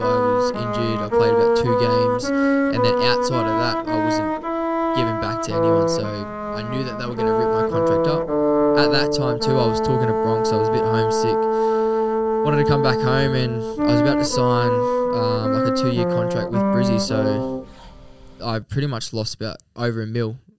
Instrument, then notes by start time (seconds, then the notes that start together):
bassoon
0.00 B3
0.53 G#3
1.10 A#3
1.64 B3
2.22 C#4
2.74 B3
3.29 E4
3.85 D#4
4.42 E4
5.49 E3
6.01 G#3
7.16 A3
7.69 E3
8.26 D3
9.39 A3
13.75 D4
14.29 B3
15.41 C4
15.94 F3
16.51 G3
17.06 C3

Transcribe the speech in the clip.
I was injured. I played about two games, and then outside of that, I wasn't given back to anyone. So I knew that they were going to rip my contract up at that time too, I was talking to Broncs. I was a bit homesick. Wanted to come back home, and I was about to sign um, like a two-year contract with Brizzy. So I pretty much lost about over a mil,